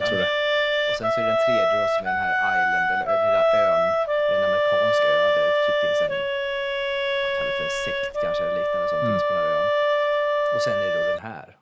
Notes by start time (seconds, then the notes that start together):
0.00 D5
1.01 E5
2.03 F#5
3.05 E5
4.06 D5
6.08 C#5
8.14 D5